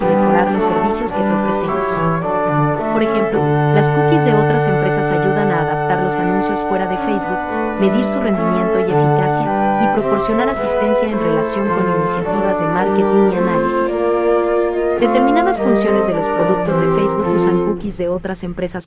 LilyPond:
<<
  \new Staff \with { instrumentName = "flute" } { \time 4/4 \tempo 4 = 108 g'4 a'4 b'4 cis''4 | d''4 e''4 fis''2~ | fis''1~ | fis''2 e''2 |
fis''4 g''4 e''2 | c''2 d''4 ais'4 | c''4 d''4. dis''8 f''4 | dis''4 d''4 c''8 ais'8 a'4 | }
  \new Staff \with { instrumentName = "viola" } { \time 4/4 d'2 g'2 | a'1~ | a'1~ | a'4 b'2 a'4~ |
a'4 b'4 g'8 a'8 b'4 | a'2. g'4 | f'1 | g'8 a'8 ais'4 g'4 f'4 | }
  \new Staff \with { instrumentName = "trombone" } { \time 4/4 b4 a4 d'4 e'4 | d'4. cis'8 d'2~ | d'1~ | d'2. cis'4 |
d'2 c'4 b4 | e'4 f'4 d'2 | c'4 ais2 c'4 | ais8 c'8 d'4 c'2 | }
  \new Staff \with { instrumentName = "double bass" } { \time 4/4 g4 fis4 g4 fis8 e8 | fis8 d8 a4 d2~ | d2. d'4~ | d'8 cis'8 b8 a8 g4 a4 |
d4 g4 c'4 gis4 | a4 f4 fis4 g4 | a4 ais2 a4 | g4. f8 e4 f4 | }
>>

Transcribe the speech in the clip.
y mejorar los servicios que te ofrecemos. Por ejemplo, las cookies de otras empresas ayudan a adaptar los anuncios fuera de Facebook, medir su rendimiento y eficacia, y proporcionar asistencia en relación con iniciativas de marketing y análisis. Determinadas funciones de los productos de Facebook usan cookies de otras empresas